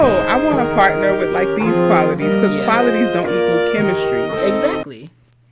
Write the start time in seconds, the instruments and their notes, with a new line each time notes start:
0.00 double bass G#3, horn D#4, clarinet G#4 C5
0.51 double bass D#3, clarinet A#4
1.09 clarinet G4
1.35 horn C#4
1.61 double bass F3, horn C4, clarinet F4 G#4
2.16 double bass G3, horn A#3, clarinet A#4 D#5
2.70 double bass G#3, horn F4, clarinet C5
3.23 double bass A#3, clarinet A#4 D5
3.76 double bass D#3, horn G4, clarinet D#5
4.29 clarinet A4
4.35 double bass C4, horn D#4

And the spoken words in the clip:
oh, I want a partner with like these qualities because Yeah. qualities don't equal chemistry. Exactly.